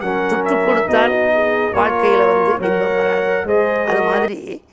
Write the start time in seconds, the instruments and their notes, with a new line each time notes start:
0.00 tuba F#3, trombone C#4, horn A#4, trumpet F#5
0.45 trumpet E5
0.85 tuba B3, trombone D#4, horn F#4, trumpet D#5
1.33 horn G#4
1.73 tuba A#3, trombone F4, horn A#4, trumpet C#5
2.57 tuba F#3, trombone A#4, horn C#5, trumpet F#5
3.43 tuba G#3, trombone G#4, horn C5, trumpet D#5
3.86 trombone F#4, horn A#4